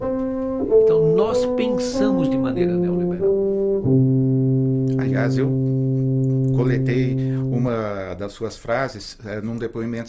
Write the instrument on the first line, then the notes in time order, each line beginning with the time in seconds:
tuba
0.00 C4
0.68 A3
1.29 B3
1.92 C4
2.54 F3
3.19 G3
3.84 C3